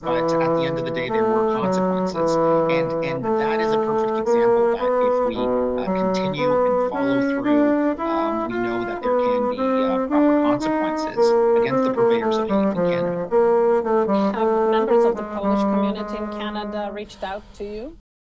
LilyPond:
\new Staff \with { instrumentName = "bassoon" } { \time 4/4 \tempo 4 = 113 e2 a4 fis4 | e2 a2 | ais4 b4 b,4 fis4 | b4 cis'4 d'4 e'4 |
f'4 b4 c'4 d'4 | dis'4 ais4 c'8 ais8 a8 g8 | f4 ais4 a8 g8 a4 | ais8 gis8 g4 gis2 | }